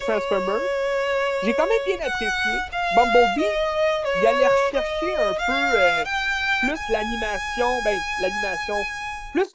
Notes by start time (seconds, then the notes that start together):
0.00 C#5
2.02 F#5
2.72 F5
3.38 D#5
4.04 C#5
4.74 D#5
5.38 F5
6.05 G5
6.75 G#5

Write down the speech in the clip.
Transformers. J'ai quand même bien apprécié. Bumblebee, il allait rechercher un peu plus l'animation, ben, l'animation, plus